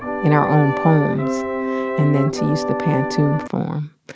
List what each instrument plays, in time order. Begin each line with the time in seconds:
0.00 tuba B3, trombone D4, horn G4, trumpet D5
1.16 tuba C4, trombone C4, trumpet E5
2.33 tuba B3, trombone D4, trumpet D5